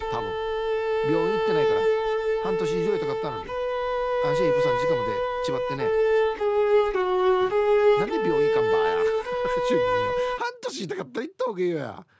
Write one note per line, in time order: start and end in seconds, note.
0.00 3.45 A4
3.47 5.77 B4
5.77 6.35 A4
6.38 6.94 G#4
6.94 7.50 F#4
7.50 8.08 G#4
8.09 9.24 A4
9.25 10.38 B4